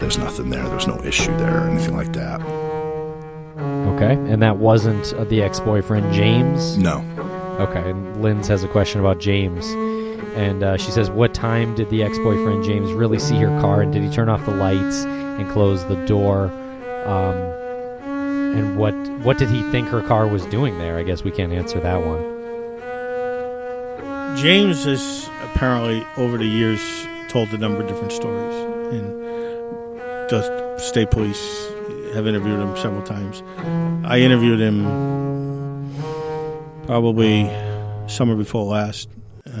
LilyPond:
\new Staff \with { instrumentName = "double bass" } { \time 4/4 \tempo 4 = 50 gis8 fis8 e4 dis4 cis4 | gis8 fis8 e4 fis4 gis4 | a8 gis8 fis8 gis8 a4 d4 | cis'4 c'4 b4 cis'4 |
d'4 gis4 ais4 b4 | cis'4 dis'4 e'4 ais4~ | ais4 b4 gis4 fis4 | e8 dis8 cis4 dis4 gis,4 | }